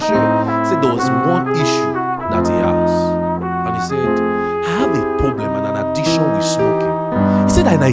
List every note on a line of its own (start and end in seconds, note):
0.00 0.47 D#4
0.47 0.96 E4
0.98 1.45 F#4
1.45 1.94 G#4
1.94 2.18 F#4
2.20 2.43 E4
2.43 3.40 D#4
3.41 3.89 F#4
3.89 5.36 G#4
5.37 7.92 D#4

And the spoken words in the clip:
sharing. He said there was one issue that he has. And he said, I have a problem and an addiction with smoking. He said, and I